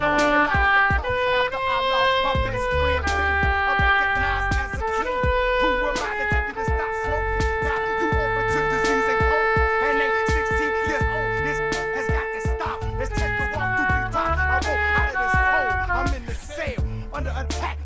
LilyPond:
\new Staff \with { instrumentName = "oboe" } { \time 4/4 \tempo 4 = 119 d'4 g'4 b'4 c''4~ | c''4 b'4 g'2~ | g'4. a'8 b'2 | gis'4 a'2.~ |
a'1~ | a'1~ | a'2 gis'4 fis'4 | e'8 fis'8 gis'4 fis'4. f'8 | }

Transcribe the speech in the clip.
I won't realize the call after I lost my best friend Bean. I recognize as a king. Who am I to tell you to stop smoking? Now you open to disease and cold, and ain't 16 years old. This has got to stop. Let's take a walk through I want out of this hole. I'm in the cell under attack.